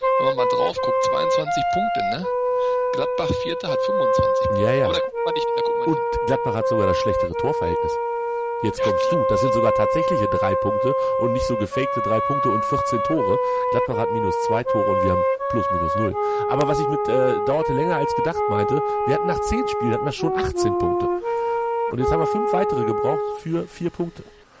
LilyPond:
\new Staff \with { instrumentName = "saxophone" } { \time 4/4 \tempo 4 = 82 c''8 b'8 c''4 f''4 b'4~ | b'4 c''2 ais'4~ | ais'4 c''4 ais'2 | c''1 |
cis''2 b'4 ais'4 | c''4 cis''4 gis'2 | ais'4 gis'2~ gis'8 fis'8 | f'4 ais'4 gis'2 | }